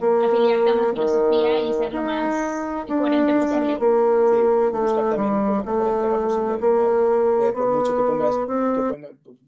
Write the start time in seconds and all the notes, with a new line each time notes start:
0.00 A#3
0.94 D#3
1.92 D#4
2.88 D4
3.79 A#3
4.72 A3
5.16 G3
5.65 A3
6.60 A#3
7.53 B3
8.47 C4